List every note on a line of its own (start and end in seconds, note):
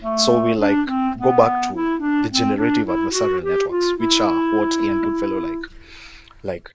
0.00 0.57 A3
0.57 0.85 D4
0.85 1.14 C4
1.18 1.74 B3
1.74 1.99 E4
1.99 2.27 D4
2.31 2.55 C4
2.55 2.84 D4
2.85 3.11 E4
3.11 3.39 F#4
3.42 3.69 G4
3.69 3.97 F4
3.97 5.67 E4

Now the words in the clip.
So we like go back to the generative adversarial networks, which are what Ian Goodfellow like like